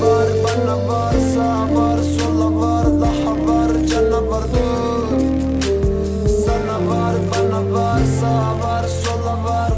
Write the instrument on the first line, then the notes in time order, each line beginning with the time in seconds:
tuba
0.00 A3
0.54 B3
1.11 C4
1.67 D4
2.23 D#4
2.82 D4
3.37 D#4
3.93 A3
4.50 B3
5.09 C4
5.63 G3
6.20 G#3
6.76 F3
7.33 G3
7.91 C3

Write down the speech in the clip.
var bana var sağ var sola var daha var canavar dur. Sana var bana var sağ var sola var